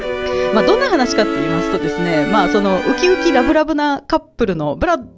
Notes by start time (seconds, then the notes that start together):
0.00 B3 F#4 B4 D5
0.91 C#4 E4 A4 E5
1.77 D4 F#5
2.65 B3 B4 G5
3.11 C#4 E4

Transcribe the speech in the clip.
まあ、どんな話かって言いますとですね、まあ、その、ウキウキラブラブなカップルのブラッ